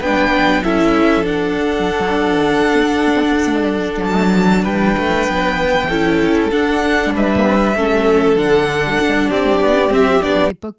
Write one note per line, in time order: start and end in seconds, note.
0.00 0.62 B3
0.00 0.63 D4
0.00 0.62 B4
0.00 0.63 G5
0.63 1.23 C#4
0.63 1.23 E4
0.63 4.62 A4
0.63 1.25 E5
1.23 4.01 D4
1.23 5.87 D4
1.23 4.03 F#5
4.03 4.64 F#3
4.03 4.64 A5
4.62 4.95 G3
4.62 5.86 B4
4.62 6.50 G5
4.97 5.28 A3
5.28 5.89 B3
5.88 6.51 C#4
5.88 6.51 E4
5.88 7.12 A4
6.51 7.75 D4
6.51 7.13 D4
6.51 7.13 F#5
7.13 7.75 G3
7.13 7.76 B4
7.13 8.37 E5
7.75 8.36 A3
7.75 8.36 C#4
7.75 9.28 A4
8.36 8.98 D3
8.36 9.89 D4
8.36 9.30 F#5
8.99 9.29 D4
9.28 9.60 C4
9.28 10.50 G4
9.28 9.92 D5
9.60 9.90 B3
9.89 10.20 C4
9.89 10.22 E5
10.22 10.50 B3
10.22 10.50 D4
10.22 10.50 D5